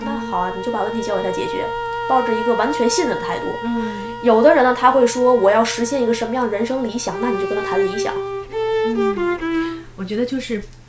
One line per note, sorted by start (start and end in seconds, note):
0.00 7.10 A#4
7.10 8.45 G4
8.51 8.95 A4
8.95 9.16 G4
9.16 9.38 F4
9.40 9.84 E4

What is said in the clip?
那好啊，你就把问题交给他解决。抱着一个完全信任的态度，嗯有的人呢，他会说我要实现一个什么样的人生理想，那你就跟他谈理想。嗯，我觉得就是